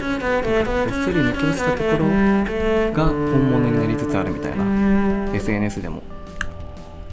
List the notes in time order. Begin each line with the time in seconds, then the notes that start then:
0.00 C#4
0.20 B3
0.43 A3
0.65 B3
0.89 C#4
1.12 D4
1.34 C#4
1.57 B3
1.77 A3
2.00 G3
2.47 A3
2.92 D3
4.54 G3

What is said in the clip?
なんかごっそり抜け落ちたところが本物になりつつあるみたいな SNS でも。